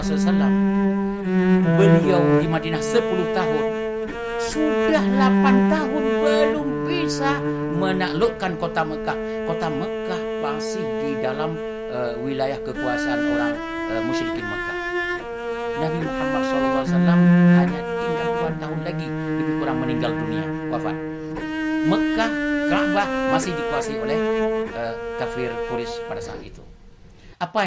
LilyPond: \new Staff \with { instrumentName = "cello" } { \time 4/4 \tempo 4 = 73 g4. fis8 e8 d8 a4~ | a4 ais8 a8 g4 a4 | d2 a2~ | a2.~ a8 d'8~ |
d'8 e'4 f'4 ais4 c'8~ | c'8 f4 ais4 dis4.~ | dis2 dis'4 d'4 | c'8 ais8 a4 ais2 | }